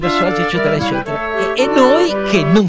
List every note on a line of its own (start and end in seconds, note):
0.00 0.52 D4
0.00 0.25 F4
0.00 0.25 E5
0.00 0.54 F5
0.25 0.52 A4
0.25 0.77 D5
0.52 1.04 G3
0.52 0.75 A#4
0.52 0.79 E5
0.75 1.02 E4
0.75 0.91 C#5
0.75 0.92 F5
0.91 1.04 B4
0.91 1.05 G5
1.03 1.55 A3
1.03 1.30 A4
1.03 1.57 C#5
1.03 1.58 E5
1.32 1.57 G4
1.55 2.07 D3
1.55 2.09 F#4
1.55 2.08 A4
1.55 2.32 D5
2.07 2.59 G3
2.07 2.61 G4
2.07 2.34 B4
2.32 2.60 C#5
2.32 2.58 E5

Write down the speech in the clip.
verso l'Asia, eccetera, eccetera. E, e, noi che non